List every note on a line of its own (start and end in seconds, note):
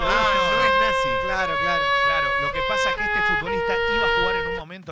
0.00 1.37 C5
1.37 2.53 C#5
2.53 2.96 C5
2.96 3.43 G#4
3.45 4.61 A#4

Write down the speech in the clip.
ah, no, no, no. es nazi. Claro, claro. Claro, lo que pasa que este futbolista iba a jugar en un momento